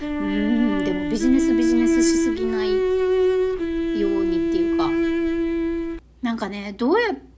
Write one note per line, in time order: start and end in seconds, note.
0.00 1.19 D4
1.19 2.36 E4
2.36 3.56 F#4
3.58 5.98 E4